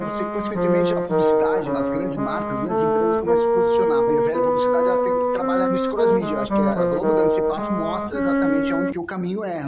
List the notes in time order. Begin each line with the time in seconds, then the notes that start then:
0.00 G#3
0.54 F3
1.08 D#3
1.64 C#3
2.15 G#3
2.68 A3
3.25 A#3
4.32 B3
5.39 C4
5.96 A#3
6.20 G#3
6.49 G3
6.74 F3
7.00 D#3
7.56 G#3
8.12 C#4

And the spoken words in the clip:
Você, consequentemente, a publicidade, as grandes marcas, as grandes empresas começam a se posicionar. E a velha publicidade, ela tem, trabalha nesse cross-media. Eu acho que a Globo dando esse passo mostra exatamente onde que o caminho é,